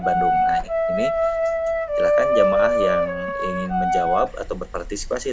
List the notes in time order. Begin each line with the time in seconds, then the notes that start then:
0.00 F#5
0.67 E5
1.87 D5
3.06 C#5
3.68 F#5